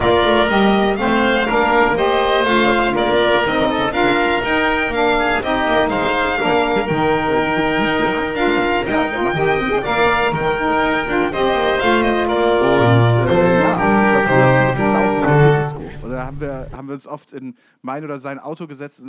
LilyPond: <<
  \new Staff \with { instrumentName = "violin" } { \time 4/4 \tempo 4 = 122 d''4 dis''4 f''2 | dis''4 f''4 d''4 dis''4 | f''4 g''4 f''4 dis''4 | f''2 g''2~ |
g''4 f''4 g''2 | f''4 g''2 dis''4 | f''8 dis''8 d''2 c''4 | ais'4 c''4 ais'4 a'4 | }
  \new Staff \with { instrumentName = "oboe" } { \time 4/4 ais'2 c''4 ais'4 | c''2 ais'4. a'8 | ais'2~ ais'8 gis'8 g'4 | c''4 ais'2.~ |
ais'2. dis''4 | d''4 ais'2 c''4~ | c''4 ais'2 a'4 | g'2. fis'4 | }
  \new Staff \with { instrumentName = "saxophone" } { \time 4/4 f'4 g'4 c'4 d'4 | g'4 f'2 dis'4 | f'4 dis'4 d'4 dis'4~ | dis'4 d'4 dis'2~ |
dis'4 f'4 dis'8 f'8 g'8 c'16 gis'16 | ais'4. dis'4 f'8 g'4 | f'2.~ f'8 dis'8 | d'4 dis'4 d'2 | }
  \new Staff \with { instrumentName = "double bass" } { \time 4/4 ais8 a8 g4 a4 ais4~ | ais4 a4 ais4 c'4 | d'4 dis'4 ais4 c'8 ais8 | gis4 ais4 dis2 |
dis'4 d'4 dis'4 dis4 | ais4 dis4 dis'8 d'8 c'8 ais8 | a4 ais4 ais,4 f4 | g4 c4 g4 d4 | }
>>